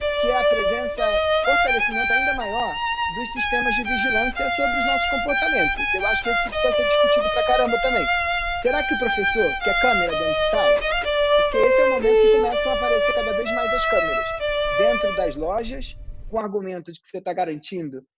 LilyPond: \new Staff \with { instrumentName = "violin" } { \time 4/4 \tempo 4 = 125 d''2 dis''4 f''8 g''16 gis''16 | g''4 ais''2 gis''4 | g''4 f''2 g''4 | gis''8 g''8 f''8 dis''8 d''4 dis''4 |
f''2 g''2 | f''4 dis''4 d''8 dis''16 f''16 d''4 | c''4 a'4 d''2 | e''2 d''2 | }